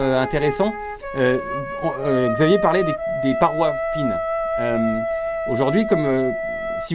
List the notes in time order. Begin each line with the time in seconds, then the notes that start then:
0.00 G#4
1.01 C#5
1.99 D#5
2.96 E5